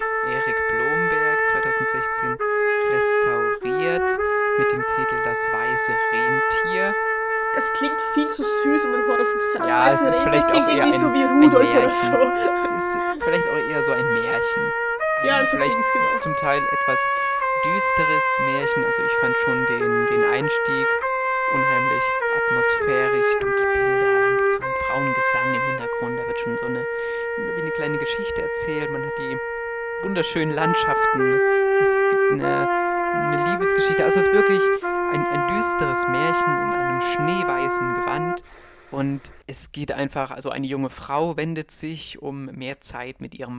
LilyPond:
\new Staff \with { instrumentName = "trumpet" } { \time 4/4 \tempo 4 = 50 a'2 gis'4 fis'8 gis'8 | a'2. gis'4 | e'4 f'2 ais'4~ | ais'8 dis''8 c''8 cis''4 c''4 ais'8~ |
ais'8 gis'8 ais'8 c''4 ais'8 gis'8 g'8~ | g'8 c''4 ais'2~ ais'8~ | ais'4. a'8 g'4 f'4 | g'4 f'2. | }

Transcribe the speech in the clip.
Erik Blomberg, 2016 restauriert mit dem Titel Das weiße Rentier. Das klingt viel zu süß, um ein Horrorfilm zu sein. Das ja, weiße es ist Rentier vielleicht auch eher ein, so wie Rudolf oder so. Es ist vielleicht auch eher so ein Märchen. Ein, ja, das vielleicht genau. Zum Teil etwas düsteres Märchen. Also ich fand schon den, den Einstieg unheimlich atmosphärisch, dunkle Bilder, dann gibt es so einen Frauengesang im Hintergrund, da wird schon so eine, wie eine kleine Geschichte erzählt, man hat die wunderschönen Landschaften, es gibt eine, eine Liebesgeschichte, also es ist wirklich ein, ein düsteres Märchen in einem schneeweißen Gewand und es geht einfach, also eine junge Frau wendet sich, um mehr Zeit mit ihrem